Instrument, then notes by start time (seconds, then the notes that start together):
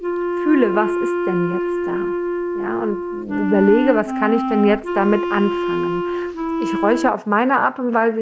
clarinet
0.00 F4
3.27 D4
4.03 C4
4.83 F4
6.34 E4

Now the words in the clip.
fühle, was ist denn jetzt da? Ja, und überlege, was kann ich denn jetzt damit anfangen? Ich räuchere auf meine Art und Weise.